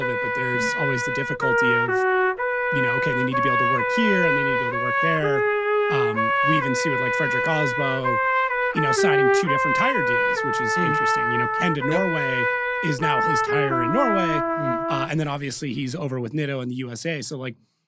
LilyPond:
\new Staff \with { instrumentName = "trumpet" } { \time 4/4 \tempo 4 = 127 b'2. ais'4 | fis'4 b'2 cis''4 | b'2 cis''4 gis'4~ | gis'4 cis''4 b'2~ |
b'4 c''4 b'8 a'8 g'4 | c''4 b'4 a'2~ | a'4 b'2~ b'8 a'8~ | a'8 gis'8 e'2. | }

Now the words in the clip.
of it but there's mm-hmm. always the difficulty of you know okay they need to be able to work here and they need to be able to work there um, we even see with like Fredric Aasbø you know signing two different tire deals which is mm. interesting you know Ken to Norway yep. is now his tire in Norway mm. uh, and then obviously he's over with Nitto in the USA so like